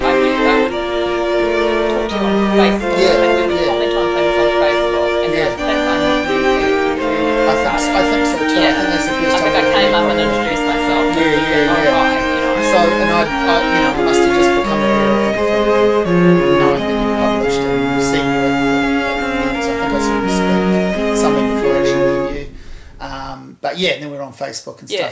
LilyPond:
<<
  \new Staff \with { instrumentName = "violin" } { \time 4/4 \tempo 4 = 86 c''4 d''2 dis''4 | f''4 d''2. | g''2 f''2 | g''2 f''2 |
g''2 gis''4 g''4 | f''4 dis''2 cis''4 | dis''4 f''2.~ | f''4 dis''2 cis''4 | }
  \new Staff \with { instrumentName = "violin" } { \time 4/4 g'8 a'8 ais'2. | c''4 ais'2. | d''4 g'4 c''4 ais'4~ | ais'4 c''2 ais'4~ |
ais'4 c''2 ais'4 | gis'8 cis''4. c''4 gis'4~ | gis'1 | ais'2 gis'2 | }
  \new Staff \with { instrumentName = "viola" } { \time 4/4 dis'4 f'2 g'4 | f'1 | d'4 dis'2 d'4 | dis'2. d'4 |
dis'2. cis'8 dis'8 | f'4 ais'4 gis'4 f'4 | c'4 cis'2.~ | cis'2 c'4 f'4 | }
  \new Staff \with { instrumentName = "cello" } { \time 4/4 c'4 ais4 a4 g4 | a4 ais2. | b4 c'8 ais8 a4 ais4 | dis'8 d'8 c'8 ais8 gis4 ais4 |
dis'8 d'8 c'8 ais8 gis4 ais8 c'8 | cis'4 g4 gis4 f8 cis8 | gis4 cis2 cis'8 c'8 | ais8 gis8 fis4 gis4 cis4 | }
>>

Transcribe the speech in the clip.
I would I would talk to you on Facebook. Yeah, I think we would yeah. comment on things on Facebook, and then I think I met you at the Verb I think party. I think so too. I think that's the first I time think I we really came up properly- and introduced myself. Yeah, we yeah, went, oh, yeah. hi, you know. So, and I, I, you know, I must have just become aware of you from knowing that you'd published and seeing you at, at, at events. I think I saw you speak somewhere before I actually met you. Um, but yeah, and then we were on Facebook and Yeah.